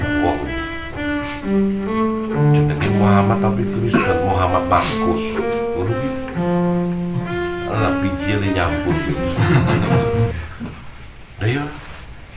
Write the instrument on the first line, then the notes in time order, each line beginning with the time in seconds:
double bass
0.01 D4
0.46 E4
0.96 D4
1.43 G3
1.86 A3
2.34 D3
2.82 G3
4.01 B3
4.44 C4
4.89 A3
5.39 A#3
5.88 C4
6.35 F3
7.25 F4
7.74 C#4
8.19 D4
8.43 D#4
8.67 D4
8.89 E4
9.13 C4
9.40 F4
9.61 F3
9.86 A#3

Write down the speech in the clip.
wong jenenge Muhammad tapi Kristen Muhammad Markus ngono ki ala piye le nyampur lah ya